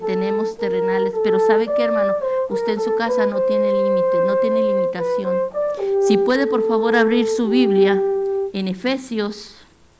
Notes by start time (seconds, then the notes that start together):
0.00 A4
0.58 A#4
1.13 A4
1.66 D5
2.21 C5
2.50 A#4
2.76 A4
3.06 B4
3.32 C5
4.97 B4
5.23 C5
5.53 D5
5.77 G4
6.34 A4
7.44 G4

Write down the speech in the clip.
tenemos terrenales. Pero sabe qué, hermano, usted en su casa no tiene límite, no tiene limitación. Si puede, por favor, abrir su Biblia en Efesios,